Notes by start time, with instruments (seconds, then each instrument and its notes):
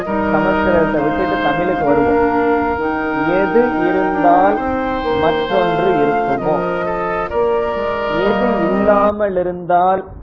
0.00 bassoon G3, clarinet D#4, oboe A#4, flute D#5
0.95 bassoon G#3, oboe C5, flute F5
1.83 bassoon A#3, clarinet D4, oboe A#4
2.77 bassoon D#3, clarinet D#4, flute G5
3.71 bassoon D#4
4.12 bassoon D4
4.55 bassoon C4, oboe C5
5.02 bassoon A#3
5.48 bassoon A3, clarinet F4, flute F5
6.37 bassoon F3, oboe A#4, flute D#5
6.85 oboe A4
7.29 bassoon A#3, oboe A#4, flute D5
7.75 bassoon G#3
8.19 bassoon G3, clarinet A#3, flute D#5
8.66 clarinet C4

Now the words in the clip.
சமஸ்கிருதத்தை விட்டுட்டு தமிழுக்கு வருவோம். எது இருந்தால் மற்றொன்று இருக்குமோ? எது இல்லாமல் இருந்தால்